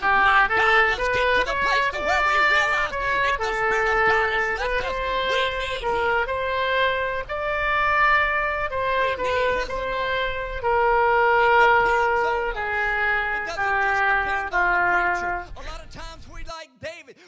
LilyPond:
\new Staff \with { instrumentName = "oboe" } { \time 4/4 \tempo 4 = 124 g'4 a'4 b'4 cis''4 | d''2 cis''4 a'4~ | a'4. b'8 c''2 | ais'4 c''2 d''4~ |
d''2 c''4 b'4 | c''2 ais'2~ | ais'2 gis'2 | g'2 f'2 | }